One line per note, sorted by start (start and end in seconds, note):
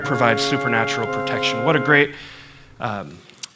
0.00 2.03 C#3
0.00 1.02 C#4
0.00 2.01 G#4
0.00 2.00 F5
1.03 2.03 C4